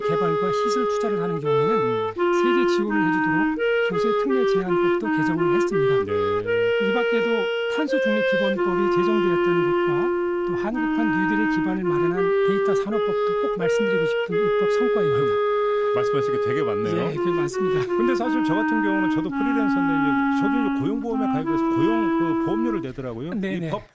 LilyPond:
\new Staff \with { instrumentName = "clarinet" } { \time 4/4 \tempo 4 = 84 gis'2 a'4 f'4 | dis'4 ais'8 gis'8 g'8 f'8 dis'8 f'8 | g'8 gis'8 ais'2 c''4 | f'2. dis'4~ |
dis'8 f'8 g'4 gis'4 ais'4 | gis'1 | f'8 fis'8 f'8 dis'4. cis'4~ | cis'4. c'8 e'2 | }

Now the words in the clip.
개발과 시설 투자를 하는 경우에는 음. 세제 지원을 해주도록 조세 특례 제한법도 개정을 했습니다. 네. 그이 밖에도 탄소 중립 기본법이 제정되었다는 것과 또 한국판 뉴딜의 기반을 마련한 데이터 산업법도 꼭 말씀드리고 싶은 입법 성과입니다. 아유, 말씀하실 게 되게 많네요. 예, 게 많습니다. 근데 사실 저 같은 경우는 저도 프리랜서인데 이제 저도 이제 고용보험에 가입을 해서 고용 그 보험료를 내더라고요. 이법